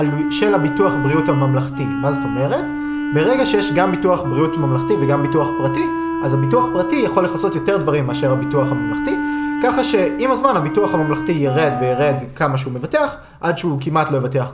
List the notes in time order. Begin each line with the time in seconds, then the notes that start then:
0.00 D4
1.69 C#4
2.54 D4
4.21 E4
8.05 D4
10.55 D#4
11.40 B3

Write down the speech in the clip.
של הביטוח בריאות הממלכתי. מה זאת אומרת? ברגע שיש גם ביטוח בריאות ממלכתי וגם ביטוח פרטי, אז הביטוח פרטי יכול לכסות יותר דברים מאשר הביטוח הממלכתי, ככה שעם הזמן הביטוח הממלכתי ירד וירד כמה שהוא מבטח, עד שהוא כמעט לא יבטח